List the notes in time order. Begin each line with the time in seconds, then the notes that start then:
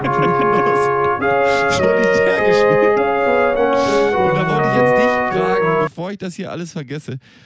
0.00 C#3 F4 G#4 C#5
1.17 C#4 G#4 C#5 F5
1.77 F#3 A#4 D#5
2.35 G#3 G#4 C5
2.96 C#4 C#5 F5
3.26 B3
3.55 A#3 C#4 F#5
3.86 G#3
4.11 F#3 F#4 B4
4.45 A#4
4.58 D#5
4.70 B3 B4
5.31 F#3 A#4 C#5
5.60 E4